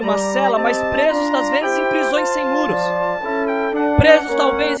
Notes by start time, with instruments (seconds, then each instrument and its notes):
0.00 bassoon G3, trombone G4, horn D5, trumpet A#5
0.52 bassoon C4, horn D#5, trumpet A5
1.08 bassoon D4, trombone F4, horn D5, trumpet A#5
1.60 bassoon E4, trombone G4, horn C5, trumpet G5
2.12 bassoon F4, trombone F4, trumpet A5
2.67 bassoon F3, horn D5
3.21 bassoon C#4, trombone E4, horn A4
3.47 trumpet G5
3.71 bassoon D4, trombone D4, trumpet F#5
3.96 horn B4
4.26 bassoon A#3, trombone C#4, horn C#5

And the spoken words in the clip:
uma cela, mas presos às vezes em prisões sem muros. Presos talvez